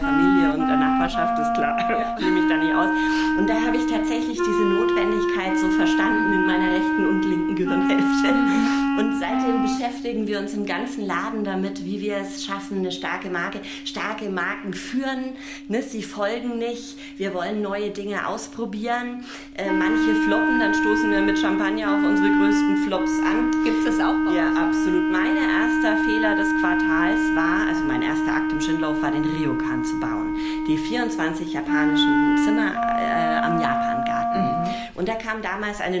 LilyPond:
\new Staff \with { instrumentName = "clarinet" } { \time 4/4 \tempo 4 = 55 cis'8 c'8 ais4 dis'2 | f'4 dis'2 cis'4~ | cis'8 c'8 cis'2.~ | cis'1~ |
cis'2 dis'2 | d'4 dis'2.~ | dis'1~ | dis'4 d'4 ais2 | }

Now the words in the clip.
Familie und der Nachbarschaft, ist klar, ja. nehme ich da nicht aus. Und da habe ich tatsächlich diese Notwendigkeit so verstanden in meiner rechten und linken Gehirnhälfte. Mhm. Und seitdem beschäftigen wir uns im ganzen Laden damit, wie wir es schaffen, eine starke Marke, starke Marken führen. Ne? Sie folgen nicht. Wir wollen neue Dinge ausprobieren. Äh, manche floppen, dann stoßen wir mit Champagner auf unsere größten Flops an. Gibt es das auch bei Ja, absolut. Mein erster Fehler des Quartals war, also mein erster Akt im Schindlauf war, den Ryokan zu bauen. Die 24 japanischen Zimmer äh, am Japangarten. Mhm. Und da kam damals eine